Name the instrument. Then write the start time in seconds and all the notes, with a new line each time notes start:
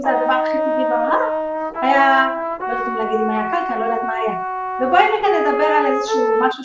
trombone
0.04 D#4
1.74 E4
2.60 F#4
5.23 G#4
6.08 A4